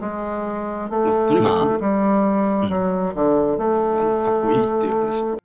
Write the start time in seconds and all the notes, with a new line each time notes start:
0.00 G#3
0.90 A3
1.80 G3
2.69 F#3
3.14 D3
3.57 A3